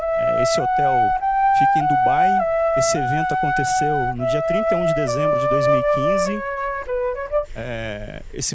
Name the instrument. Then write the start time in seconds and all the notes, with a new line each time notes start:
flute
0.00 E5
0.59 F#5
1.20 G5
1.79 F#5
2.39 E5
2.94 F#5
4.19 E5
5.06 D5
6.25 C#5
6.86 B4
7.14 C#5
7.29 D5